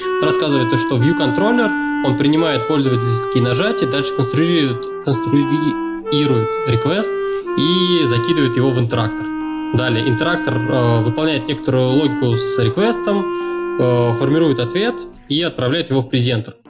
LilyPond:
\new Staff \with { instrumentName = "clarinet" } { \time 4/4 \tempo 4 = 127 fis'4 e'4 d'2~ | d'4 a'4 g'2~ | g'2~ g'8. e'4~ e'16~ | e'8. a'2 g'4 f'16~ |
f'2~ f'8. dis'4~ dis'16~ | dis'1~ | dis'4 d'4 g'4 f'4~ | f'1 | }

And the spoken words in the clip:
рассказывает то, что View Controller, он принимает пользовательские нажатия, дальше конструирует, конструирует request и закидывает его в интерактор. Далее, интерактор э, выполняет некоторую логику с реквестом, формирует ответ, и отправляет его в презентер.